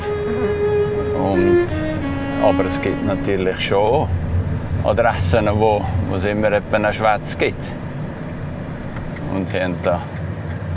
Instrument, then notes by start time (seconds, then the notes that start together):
viola
0.01 G#4
1.33 F4
1.69 D#4
2.00 C#4
3.33 B3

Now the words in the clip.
Mhm. Und, aber es gibt natürlich schon Adressen, wo, wo es immer einen Schwätz gibt. Und haben da,